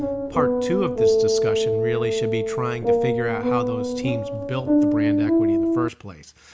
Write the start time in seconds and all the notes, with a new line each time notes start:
0.00 C#4
0.35 B3
0.96 A3
2.83 A#3
3.42 B3
4.03 C#4
4.66 D4
5.26 E4